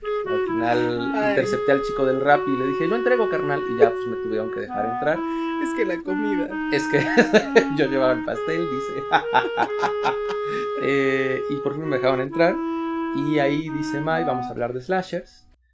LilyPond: \new Staff \with { instrumentName = "clarinet" } { \time 4/4 \tempo 4 = 132 gis'8 fis'8 e'8 dis'8 cis'4 gis'4~ | gis'4 fis'2.~ | fis'2~ fis'16 b4 e'8.~ | e'4~ e'16 d'4 dis'4.~ dis'16~ |
dis'16 cis'4 dis'4 gis'4.~ gis'16~ | gis'16 ais'4 gis'2~ gis'8.~ | gis'2 fis'4 e'4~ | e'2 dis'4 b4 | }